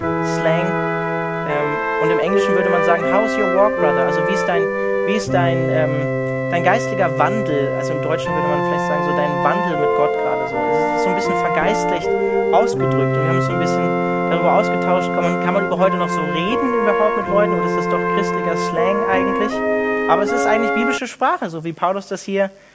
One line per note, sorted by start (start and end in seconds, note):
0.00 1.50 E3
0.00 2.24 E4
0.00 1.48 G#4
0.00 1.48 B4
1.48 2.27 A3
1.48 2.23 A4
1.48 2.23 C5
2.26 3.02 G3
2.26 3.76 G4
2.26 3.00 B4
2.26 3.00 D5
3.00 3.76 C4
3.00 4.50 C5
3.00 3.56 E5
3.56 5.25 D5
3.76 4.51 F3
3.76 4.50 A4
4.50 5.26 G3
4.50 8.25 G4
4.50 5.25 B4
5.26 8.25 C3
5.26 10.49 C5
5.26 8.24 E5
8.24 9.75 F3
8.24 10.12 F4
8.24 9.72 A5
9.72 10.50 A3
9.72 12.72 F5
10.13 10.50 D#4
10.49 11.23 A#3
10.49 11.24 D4
10.49 11.61 A#4
11.23 11.98 F3
11.23 11.61 F4
11.61 12.01 D4
11.61 11.99 A4
12.00 12.73 G3
12.00 12.76 A#3
12.00 13.48 G4
12.73 13.47 C3
12.73 15.76 C4
12.73 13.49 E5
13.47 16.47 F3
13.47 16.48 A4
13.47 15.74 F5
15.77 19.51 F4
15.77 16.48 C5
16.48 17.25 A#3
16.48 17.23 A#4
16.48 17.23 C#5
17.25 18.74 F3
17.25 18.75 A4
17.25 18.75 C5
18.74 19.11 A#3
18.74 19.50 A#4
18.74 19.49 C#5
19.12 20.25 C4
19.49 20.26 D#4
19.49 20.98 G#4
19.49 20.24 D#5
20.25 20.98 C#4
20.25 20.98 F5